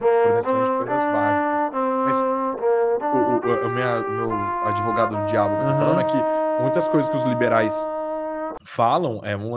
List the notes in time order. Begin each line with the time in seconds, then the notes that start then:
0.00 A#3
0.43 C4
0.86 D4
1.71 C4
2.58 A#3
3.00 D4
3.42 G4
4.29 F4
5.12 D#4